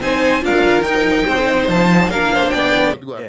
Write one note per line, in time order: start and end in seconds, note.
0.00 0.42 C4
0.00 0.41 D#4
0.00 0.43 C5
0.00 0.44 G#5
0.41 0.82 D4
0.41 0.83 F4
0.41 1.26 A#4
0.41 0.82 F5
0.82 1.24 D#4
0.82 2.12 D#4
0.82 1.66 G5
1.26 1.67 C4
1.26 2.09 C5
1.67 2.07 F3
1.67 2.10 A5
2.07 2.49 A#3
2.07 2.33 A#4
2.07 2.49 F5
2.13 2.94 D4
2.33 2.53 C5
2.49 2.94 B3
2.49 2.94 D5
2.49 2.91 G5